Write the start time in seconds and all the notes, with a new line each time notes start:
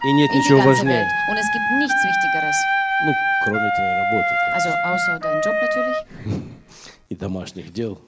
0.00 A#5
0.84 G#5
1.88 G5
3.53 F5
5.21 D#5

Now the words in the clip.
И нет in die ничего ganze важнее. Welt. Und es gibt nichts Wichtigeres. Ну, кроме твоей работы конечно, Also außer deinen Job natürlich и домашних дел.